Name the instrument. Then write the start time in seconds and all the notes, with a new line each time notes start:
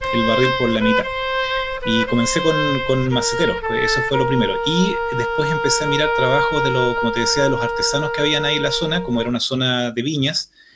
oboe
0.00 C5
0.80 B4
1.02 C5
1.82 B4
2.07 C5
3.11 A#4
3.61 A4
4.12 A#4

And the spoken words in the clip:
barril por la mitad. Y comencé con, con, maceteros, eso fue lo primero. Y después empecé a mirar trabajos de lo, como te decía, de los artesanos que habían ahí en la zona, como era una zona de viñas,